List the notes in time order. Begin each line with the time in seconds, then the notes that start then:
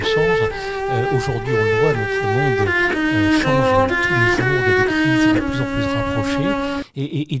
0.03 A4
0.51 G4
1.46 A4
1.94 G4
2.67 F4
2.93 D#4
3.42 C4
3.89 F4
4.40 F#4
4.87 D#4
5.38 C#4